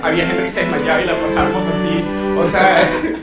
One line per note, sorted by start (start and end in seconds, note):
0.00 0.50 A3
0.00 0.51 C4
0.00 0.53 A4
0.00 0.51 F5
0.52 1.02 G#3
0.52 1.04 B3
0.52 1.03 B4
0.52 0.79 E5
0.79 1.04 D5
1.03 1.29 A3
1.03 1.55 E4
1.03 2.04 A4
1.03 1.53 C5
1.29 1.53 G3
1.53 2.03 F#3
1.53 2.55 D4
1.53 2.01 D5
2.01 2.53 G3
2.01 2.52 G4
2.01 3.02 B4
2.52 3.03 B3
2.52 3.03 D#4
2.52 3.03 F#4